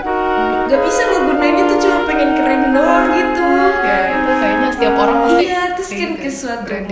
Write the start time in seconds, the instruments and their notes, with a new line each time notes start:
0.00 bassoon D#4, clarinet F#4, oboe A#4, flute F#5
0.70 clarinet G#4, oboe B4, flute F5
1.04 clarinet F#4
1.37 bassoon D4, clarinet F4, oboe A#4
2.05 clarinet D#4, bassoon D#4, flute F#5
2.71 bassoon C4, oboe G#4, flute G#5
3.39 clarinet C#4, bassoon C#4, flute F5
3.75 flute F#5
4.07 bassoon C4, clarinet D#4, flute G#5
4.75 bassoon A#3, clarinet C#4, flute F#5
5.07 oboe A#4, flute F5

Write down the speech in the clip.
gak bisa ngegunainnya tuh cuma pengen keren doang gitu. ya itu kayaknya setiap orang pasti Iya terus kan gitu, ke suatu branding.